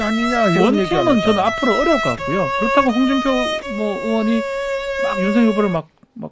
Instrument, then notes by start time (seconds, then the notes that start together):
violin
0.00 E5
0.73 D#5
1.44 E5
2.18 C#5
2.88 D#5
3.61 C#5